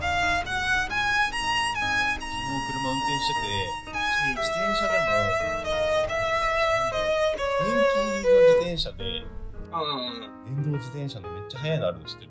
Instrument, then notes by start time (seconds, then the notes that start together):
violin
0.00 F5
0.45 F#5
0.90 G#5
1.31 A#5
1.74 G#5
2.20 A#5
3.93 G#5
4.35 E5
5.63 D#5
6.08 E5
6.91 D#5
7.37 C#5
8.22 B4